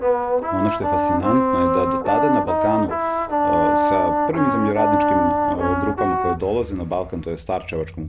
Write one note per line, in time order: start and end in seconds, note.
0.00 0.41 B3
0.41 0.82 E4
0.82 1.21 D4
1.21 2.04 C4
2.06 2.47 D4
2.47 2.88 D#4
2.89 3.29 E4
3.29 4.33 D4
4.35 4.75 C#4
4.75 5.57 D4
5.59 5.97 C#4
5.97 6.38 F#4